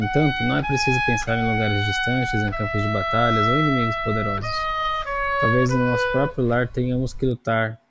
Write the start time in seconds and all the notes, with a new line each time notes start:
0.00 F#5
0.62 G#5
1.26 F#5
2.51 E5
4.42 D#5
5.05 C#5
5.68 B4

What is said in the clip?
entanto, não é preciso pensar em lugares distantes, em campos de batalhas ou inimigos poderosos. Talvez no nosso próprio lar tenhamos que lutar